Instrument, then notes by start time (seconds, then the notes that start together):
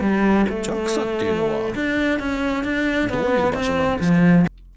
cello
0.00 G3
0.49 A3
1.74 D4
2.19 C#4
2.64 D4
3.09 B3
3.54 C4
4.00 F3